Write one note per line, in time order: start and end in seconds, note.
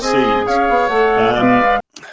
0.00 0.44 C4
0.00 0.90 G#4
0.00 0.45 D#5
0.00 0.46 G#5
0.46 0.69 C#4
0.46 1.34 C#5
0.46 0.88 F5
0.69 0.88 B3
0.88 1.33 A3
0.88 1.35 A4
0.88 1.32 F#5
1.34 1.80 G#3
1.34 1.80 B4
1.34 1.79 D5
1.34 1.80 F5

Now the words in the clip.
scenes. Um,